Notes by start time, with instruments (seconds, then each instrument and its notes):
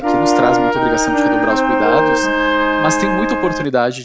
0.00 bassoon D4, clarinet F4, oboe A#4, flute F5
0.73 bassoon D#4, clarinet D#4, flute G5
1.11 bassoon D4
1.46 bassoon C4, oboe C5
1.82 bassoon A#3
2.21 bassoon G#3, flute G#5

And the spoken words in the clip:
que nos traz muita obrigação de redobrar os cuidados mas tem muita oportunidade